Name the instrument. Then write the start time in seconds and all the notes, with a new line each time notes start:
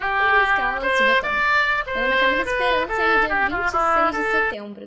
oboe
0.00 G4
0.82 C5
1.22 D5
1.86 C5
2.45 B4
2.88 A4
3.29 G4
3.50 F4
3.72 E4
4.12 A4